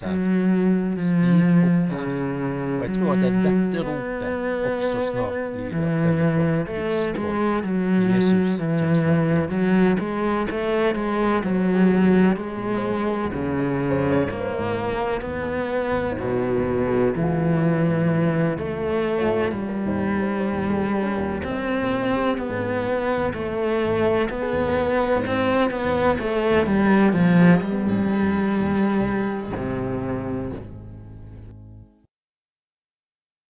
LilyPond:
\new Staff \with { instrumentName = "cello" } { \time 4/4 \tempo 4 = 63 fis4 f4 cis4 fis4 | b2 e4 a8 gis8 | fis4 e4 fis8 gis8 a8 gis8 | fis4 gis4 cis4 ais4 |
b4 b,4 e4. a8~ | a8 g2 c'4 b8~ | b8 a4 b4 c'8 b8 a8 | g8 f8 g2 c4 | }